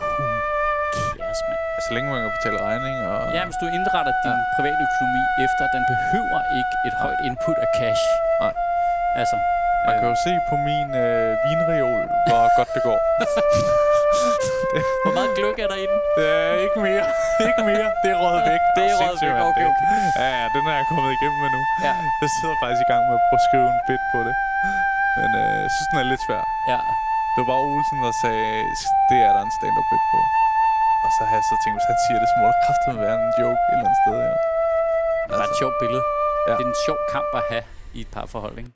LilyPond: \new Staff \with { instrumentName = "flute" } { \time 4/4 \tempo 4 = 51 d''4 e''2 fis''4~ | fis''2~ fis''16 e''4 f''8.~ | f''4~ f''16 e''4 f''8 e''8 d''8.~ | d''16 c''4 d''4 e''4 f''8.~ |
f''16 g''4 a''2 f''8.~ | f''16 g''2 a''4.~ a''16~ | a''8 g''8 a''2 f''4 | e''8 f''16 g''16 e''4 d''2 | }